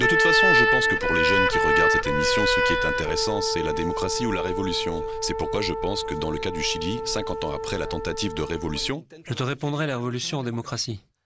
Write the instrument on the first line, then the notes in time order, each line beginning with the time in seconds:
oboe
0.00 A4
1.01 B4
1.51 A4
2.04 B4
3.05 A4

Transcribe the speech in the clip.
De toute façon, je pense que pour les jeunes qui regardent cette émission, ce qui est intéressant, c'est la démocratie ou la révolution. C'est pourquoi je pense que dans le cas du Chili, 50 ans après la tentative de révolution, Je te répondrai la révolution en démocratie.